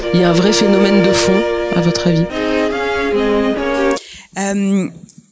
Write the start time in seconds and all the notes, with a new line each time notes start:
0.00 A#3 F4 A#4 D5
2.29 C4 D#4 G#4 D#5
2.71 C#4 F5
3.11 G#3 C4 D#5
3.54 A#3 C#4 C#5
3.76 G4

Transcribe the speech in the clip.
il y a un vrai phénomène de fond à votre avis? Euh,